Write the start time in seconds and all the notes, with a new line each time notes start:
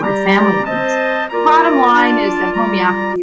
0.00 G3 G4 D5 A#5
0.65 C4 C5 D#5 A5
1.29 A#3 F4 D5 A#5
1.91 D4 A5
2.53 G3 A#5